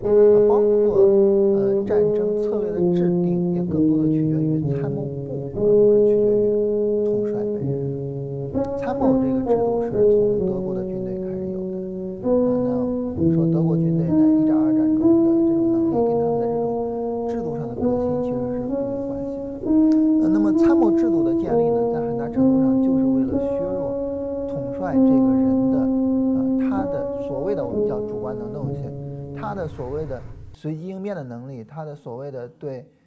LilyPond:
\new Staff \with { instrumentName = "tuba" } { \time 4/4 \tempo 4 = 65 gis4 g4 gis4 f4 | dis4 cis4 gis2~ | gis16 cis4 cis'8 c'8 ais8 gis8 fis8.~ | fis4~ fis16 b4 e4 dis'8.~ |
dis'16 e'4 ais2 b8.~ | b16 cis'4 dis'4 e'4 ais8.~ | ais16 c'4 cis'4.~ cis'16 c'4~ | c'4 cis'4 gis4 cis4 | }